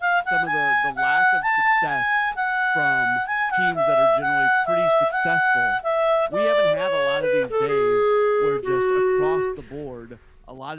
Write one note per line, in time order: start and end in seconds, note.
0.00 0.23 F5
0.25 0.46 F#5
0.46 0.92 G#5
0.95 1.42 F#5
1.42 1.87 A5
1.87 2.34 G#5
2.35 3.27 F#5
3.27 3.50 G#5
3.50 3.74 F#5
3.74 4.21 E5
4.21 4.65 F#5
4.65 5.11 E5
5.11 5.81 F#5
5.82 6.29 E5
6.31 6.76 D5
6.76 7.22 C#5
7.22 7.45 B4
7.50 7.67 A4
7.67 8.60 G#4
8.62 9.55 F#4